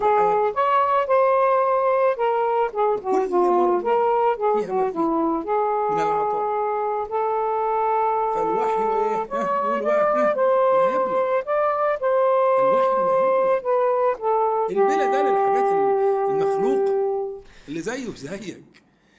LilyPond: \new Staff \with { instrumentName = "saxophone" } { \time 4/4 \tempo 4 = 110 gis'4 cis''4 c''2 | ais'4 gis'8 fis'8 f'4 ais'4 | gis'8 fis'8 e'4 gis'2~ | gis'4 a'2.~ |
a'4 cis''4 d''4 c''4~ | c''4 d''4 c''2~ | c''4 b'4 a'4 g'4~ | g'1 | }